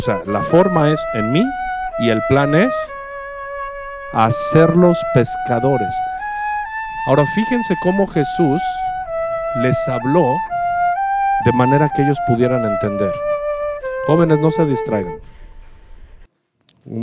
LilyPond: \new Staff \with { instrumentName = "flute" } { \time 4/4 \tempo 4 = 126 b'8 cis''8 dis''4 e''4 fis''4 | e''4 dis''4 cis''2~ | cis''4 d''4 e''4 fis''4~ | fis''4 gis''4 a''2~ |
a''4 fis''2 e''4~ | e''4 a''4 f''4 g''4 | a''4 g''8 f''8 e''4 d''4~ | d''4 c''4 a'2 | }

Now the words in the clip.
sea, la forma es en mí y el plan es hacerlos pescadores. Ahora fíjense cómo Jesús les habló de manera que ellos pudieran entender. Jóvenes, no se distraigan. Un